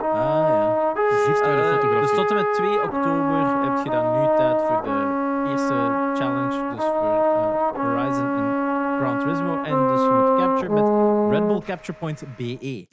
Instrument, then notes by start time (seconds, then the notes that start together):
trombone
0.00 D#4
0.95 G#4
2.90 C#4
3.86 D#4
4.84 C#4
6.77 D#4
7.75 C#4
9.68 C4
10.65 G#3